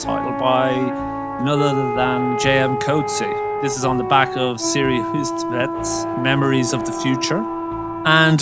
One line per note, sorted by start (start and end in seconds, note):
0.00 1.52 C#4
1.52 3.76 G#4
3.76 4.52 F#4
4.55 8.34 E4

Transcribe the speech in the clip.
title by none other than J.M. Coetzee. This is on the back of Siri Hustvedt's Memories of the Future. And